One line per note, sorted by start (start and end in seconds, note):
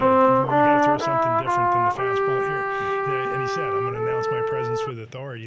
0.00 0.46 C4
0.50 0.99 D4
1.00 1.45 E4
1.45 1.94 F4
1.97 3.93 G4
3.93 4.90 A4